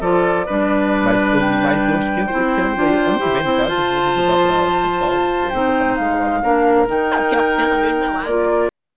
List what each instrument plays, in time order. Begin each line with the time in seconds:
0.00 bassoon F3, clarinet F4, oboe A4, flute D5
0.46 bassoon G3, clarinet D4, oboe B4
1.40 flute G5
2.26 bassoon C4, clarinet E4, oboe C5
2.74 bassoon D4, clarinet F4
3.18 bassoon E4, clarinet G4
3.43 bassoon C4, clarinet E4
3.67 bassoon F4, clarinet F4, flute A5
4.15 bassoon F3
5.06 bassoon F4
5.49 bassoon C4, clarinet D#4, flute G5
5.95 bassoon G#3, flute F5
6.42 bassoon A#3, clarinet D4, oboe A#4
6.87 bassoon D#3, clarinet D#4, flute G5
8.24 bassoon A#3, clarinet F4, flute D5